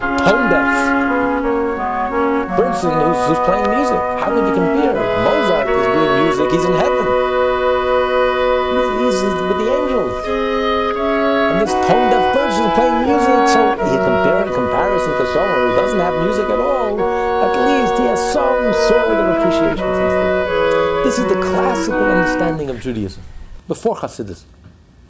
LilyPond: <<
  \new Staff \with { instrumentName = "flute" } { \time 4/4 \tempo 4 = 85 gis'2 cis''2 | dis''2~ dis''8 e''16 fis''16 e''4~ | e''4 dis''2.~ | dis''2.~ dis''8 e''8~ |
e''8 fis''4 gis''4 fis''4 e''8~ | e''8 dis''2.~ dis''8 | fis''2 dis''4 e''4 | dis''4 cis''2 b'4 | }
  \new Staff \with { instrumentName = "oboe" } { \time 4/4 f'2 fis'2~ | fis'2. b'4 | cis''4 b'2.~ | b'2~ b'8 dis''4 cis''8~ |
cis''8 b'2 cis''4 ais'8~ | ais'8 b'2.~ b'8 | cis''2 b'4. ais'8 | b'2~ b'8 ais'8 fis'4 | }
  \new Staff \with { instrumentName = "clarinet" } { \time 4/4 cis'2~ cis'8 b8 cis'8 ais8 | b2 cis'4 gis'4 | fis'1~ | fis'2~ fis'8 gis'4.~ |
gis'8 fis'4 e'4 cis'4 fis'8~ | fis'1~ | fis'2. e'4 | fis'4 gis'4 fis'8. e'16 dis'4 | }
  \new Staff \with { instrumentName = "bassoon" } { \time 4/4 cis4 cis'8 b8 ais8 gis8 ais8 fis8 | b2 ais4 gis4 | ais4 b2.~ | b2~ b8 c'4 cis'8~ |
cis'8 dis'4 e'4 ais4 fis8~ | fis8 b2.~ b8 | ais2 b8 ais8 gis4 | fis4 e4 fis4 b,4 | }
>>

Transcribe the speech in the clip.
tone deaf person who's, who's playing music. How could you compare? Mozart is doing music. He's in heaven. He's, he's with the angels and this tone deaf person playing music, so he compare in comparison to someone who doesn't have music at all, at least he has some sort of appreciation sensitivity. This is the classical understanding of Judaism before Hasidus.